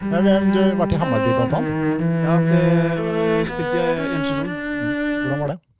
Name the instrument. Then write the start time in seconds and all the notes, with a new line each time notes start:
cello
0.01 G3
1.01 C4
1.50 D#3
1.99 E3
2.97 A3
3.48 B3
3.97 C#4
4.45 D4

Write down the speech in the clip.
Ja, Du har vært i Hammarby blant annet. Ja, det eh, spilte jeg en sesong. Mm. Hvordan var det?